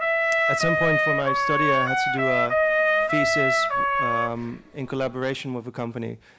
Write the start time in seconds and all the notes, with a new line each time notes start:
0.00 E5
0.59 D#5
1.25 C#5
1.86 F#5
2.18 E5
2.49 D#5
3.08 E5
3.69 C#5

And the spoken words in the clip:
at some point for my study, I had to do a thesis um, in collaboration with a company,